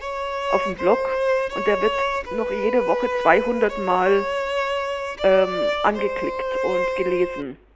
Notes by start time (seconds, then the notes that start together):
0.00 C#5
0.77 C5
1.49 C#5
2.25 B4
3.69 C#5
5.18 D5
5.94 C5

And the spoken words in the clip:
auf dem Blog und der wird noch jede Woche 200 Mal ähm, angeklickt und gelesen.